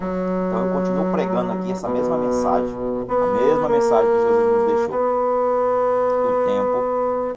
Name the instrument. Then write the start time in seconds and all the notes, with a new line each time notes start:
bassoon
0.00 F#3
1.82 B2
3.08 B3
3.67 A#3
4.90 B3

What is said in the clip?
Então eu continuo pregando aqui essa mesma mensagem, a mesma mensagem que Jesus nos deixou. O tempo